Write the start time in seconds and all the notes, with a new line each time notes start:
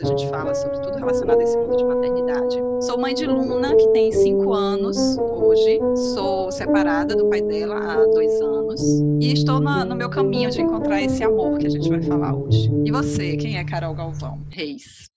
0.02 C#3
0.43 C#4
1.03 B3
1.27 A#3
1.67 B3
3.26 C4
3.47 B3
3.69 A3
4.13 G3
4.95 C4
5.17 A#3
5.39 A3
5.79 B3
6.20 C#4
6.66 D4
7.08 G#3
7.93 A3
8.78 D3
9.73 F#3
10.15 G3
10.33 B3
10.57 E4
10.80 D4
10.99 C4
11.21 A3
11.42 D4
11.59 D3
11.81 E3
12.03 D3
12.25 C#3
12.48 A2
12.68 D3